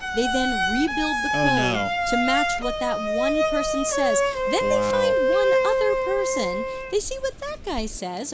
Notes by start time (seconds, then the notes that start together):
0.00 F#5
0.87 G#5
1.74 F5
2.61 D#5
3.91 C#5
4.34 C5